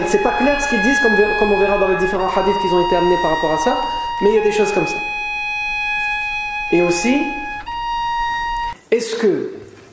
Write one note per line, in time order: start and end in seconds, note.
0.00 2.18 G#5
2.18 4.35 A#5
4.35 7.63 G#5
7.66 8.73 A#5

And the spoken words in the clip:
C'est pas clair ce qu'ils disent, comme, on verra dans les différents hadiths qui ont été amenés par rapport à ça, mais il y a des choses comme ça. Et aussi, est-ce que